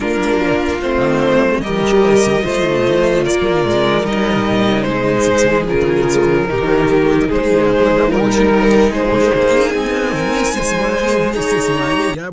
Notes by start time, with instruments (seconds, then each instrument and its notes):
0.00 cello A#3, viola D4, violin F4 A#4
0.81 cello A3, viola C4, violin C5
1.60 cello G3, viola G4, violin A#4 D#5
2.42 cello A3, viola F4, violin C5
3.23 cello A#3, violin A#4 D5
3.64 cello G#3
4.03 cello G3, viola D#4, violin D#5
4.82 cello G#3, violin G#4 C5
5.66 cello C#3, viola F4, violin A#4
6.47 cello D#3, viola D#4, violin G4
7.28 cello G#3, violin G#4 C5
8.09 cello G3, violin A#4
8.90 cello G#3, violin G#4 C5
9.34 cello A#3
9.69 cello C4, violin G#5
10.14 violin A#4
10.53 cello G#3, violin C5
10.98 viola G#4
11.33 cello D#4, violin C#5 A#5
11.78 viola G4